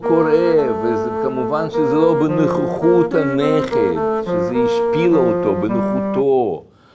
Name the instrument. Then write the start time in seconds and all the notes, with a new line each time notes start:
bassoon
0.02 A#3
0.56 A3
1.72 A#3
2.26 F3
2.80 A#3
3.10 C#4
3.39 C4
3.70 A#3
3.93 A3
4.25 F3
4.52 A#3
5.09 F3
5.67 G3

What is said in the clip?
קורה, וכמובן שזה לא בנוכחות הנכד, שזה השפילה אותו בנוכחותו,